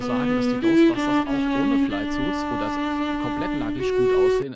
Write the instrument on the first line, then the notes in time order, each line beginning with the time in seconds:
viola
0.00 B3
0.62 E4
0.95 D4
1.25 C#4
1.90 D4
3.79 F#4